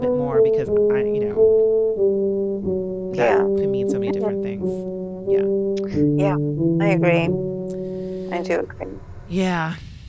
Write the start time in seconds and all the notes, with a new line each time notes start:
0.00 B3
0.31 A3
0.66 G#3
1.35 A3
1.96 G3
2.64 F#3
3.27 G3
4.60 F#3
5.25 G3
5.93 D3
6.56 E3
7.26 F#3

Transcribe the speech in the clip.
bit more because I you know yeah. could mean so many different things. Yeah. Yeah, I agree. I do agree. Yeah.